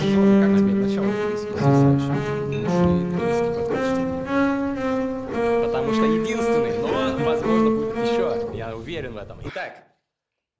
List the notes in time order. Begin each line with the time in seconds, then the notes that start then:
0.00 G3
1.06 G#3
1.60 C#3
2.13 G#3
2.66 F3
3.17 A#3
3.73 C4
4.26 C#4
4.75 C4
5.33 A#3
5.86 A3
6.35 A#3
6.92 C4
7.16 A#3
7.44 A3
7.94 A#3